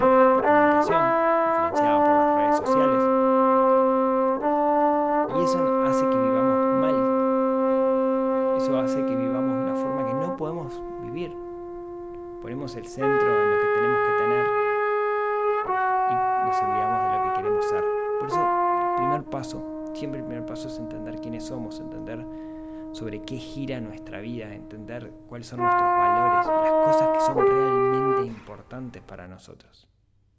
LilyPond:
\new Staff \with { instrumentName = "trombone" } { \time 4/4 \tempo 4 = 68 c'8 d'8 e'4 d'4 c'4~ | c'4 d'4 c'2~ | c'2.~ c'8. f'16~ | f'2~ f'8. gis'4~ gis'16~ |
gis'4.~ gis'16 fis'2 gis'16~ | gis'8. f'4 dis'2~ dis'16~ | dis'1~ | dis'4 f'4 dis'4 g'4 | }